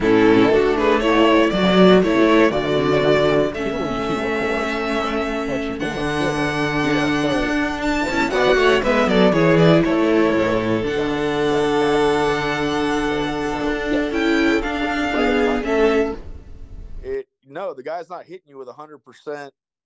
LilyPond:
<<
  \new Staff \with { instrumentName = "violin" } { \time 4/4 \tempo 4 = 119 a'4. b'8 cis''4 d''4 | cis''4 d''2 e''4~ | e''2.~ e''8 fis''8~ | fis''2.~ fis''8 a''8~ |
a''8 fis''4 e''8 d''8 cis''8 d''8 cis''8~ | cis''4. fis''2~ fis''8~ | fis''1 | g''4 f''2 e''4 | }
  \new Staff \with { instrumentName = "violin" } { \time 4/4 e'4 fis'8 gis'8 a'2~ | a'1~ | a'1~ | a'1~ |
a'8 d''8 cis''8 b'8 a'8 gis'4 a'8~ | a'1~ | a'1~ | a'2 gis'4 a'4 | }
  \new Staff \with { instrumentName = "viola" } { \time 4/4 cis'4 d'4 e'4 fis'4 | e'4 fis'2 cis'4~ | cis'2.~ cis'8 d'8~ | d'1 |
e'8 fis'4 b4 e'4.~ | e'4. d'2~ d'8~ | d'1 | e'4 d'4 b4 cis'4 | }
  \new Staff \with { instrumentName = "cello" } { \time 4/4 a,4 a2 fis4 | a4 d2 a4~ | a2.~ a8 d8~ | d2~ d8 d'4. |
cis'8 b8 a8 gis8 fis8 e4 a8~ | a8 a,4 d2~ d8~ | d2. d'4 | cis'4 d'2 a4 | }
>>